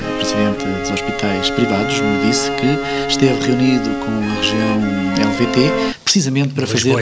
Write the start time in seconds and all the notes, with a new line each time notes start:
0.00 C4 D#4 G#4 D#5
0.55 C#4 F5
1.69 C#3
3.66 C#4
4.20 C4 D#4 G#5
4.80 C#4 F5
5.10 A#4
5.34 A3 C4 C5